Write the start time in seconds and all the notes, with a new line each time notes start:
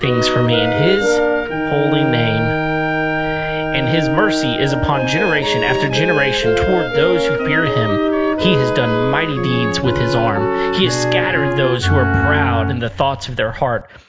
0.00 B3 D#4 F#4 D#5
0.48 A#3 B4 F5
0.74 G#3
0.98 A#3 D4 A#4
1.49 D#3 D#4 G5
3.93 D#4
4.67 D4
4.93 C4 C5 G#5
5.15 A#3
5.40 G#3 C#5 A#5
5.67 G3
5.90 G#3 C5 G#5
6.40 A3 F4 F5
6.64 D#4
6.90 A#3 C#4 A#4
7.38 C4 D#4 D#5
7.62 C#4 G#4
7.86 D#4 G4
8.11 C#5
8.37 G#3 G#4 B4
9.35 F3 C#4 C#5
9.82 C#3 F4 B4
10.33 F#3 F#4 A4
10.82 B2 D4 G#4
11.31 C#3 C#4 F4
11.58 B3
11.80 F#2 A3 C#4 F#4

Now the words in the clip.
things for me in his holy name. And his mercy is upon generation after generation toward those who fear him. He has done mighty deeds with his arm. He has scattered those who are proud in the thoughts of their heart.